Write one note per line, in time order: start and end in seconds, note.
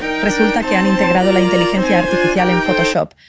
0.00 0.28 D#4
0.00 1.20 D#4
0.00 0.59 A#4
0.00 0.59 G5
0.28 0.57 D4
0.61 1.17 C4
0.61 1.19 C5
0.61 1.19 A5
1.17 1.75 A#3
1.17 1.75 F4
1.17 1.76 D5
1.17 1.78 A#5
1.75 2.05 C4
1.75 2.04 D#4
1.75 2.35 C5
1.81 2.36 G#5
2.08 2.37 D4
2.08 2.37 F4
2.36 2.94 D#4
2.36 2.65 G4
2.36 2.65 A#4
2.36 2.94 G5
2.65 2.94 A4
2.65 2.94 C5